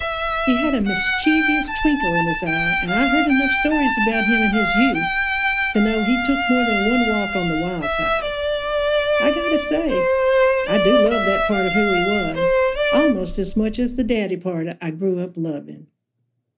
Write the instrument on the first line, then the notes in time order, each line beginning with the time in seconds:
violin
0.00 E5
0.85 F#5
1.23 G5
1.67 A5
2.45 G5
2.87 F5
3.28 G5
3.70 A5
4.11 G5
4.52 F5
4.94 G5
5.74 F5
7.82 E5
8.21 D5
9.89 C5
10.66 D5
11.10 E5
11.51 F5
12.34 C5
12.75 D5